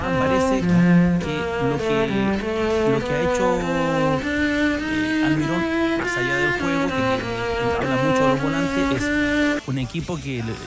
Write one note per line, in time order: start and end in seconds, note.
0.01 0.60 C4
0.60 1.20 F3
1.23 1.78 A#3
1.78 2.08 A3
2.09 2.39 G3
2.40 3.00 A3
3.01 3.61 B3
3.61 4.21 C4
4.22 4.79 D4
4.79 5.39 D#4
5.40 6.00 E4
6.02 6.59 F4
6.59 6.89 C#4
6.89 7.19 C4
7.21 7.81 A#3
7.84 8.37 C4
8.37 8.97 C#4
8.98 9.58 D4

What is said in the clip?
ambos. Parece que lo que lo que ha hecho eh, Almirón más allá del juego, que tiene, habla mucho de los volantes, es un equipo que